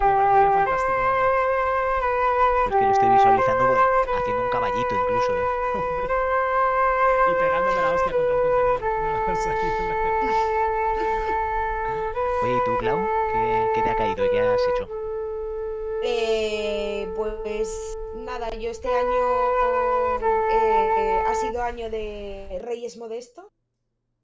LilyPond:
\new Staff \with { instrumentName = "flute" } { \time 4/4 \tempo 4 = 89 g'4 c''2 b'4 | g'4 c''4 b'2~ | b'4 c''2. | b'4 a'2.~ |
a'2 b'4 a'4~ | a'4 b'4 a'2~ | a'1 | b'2 a'2 | }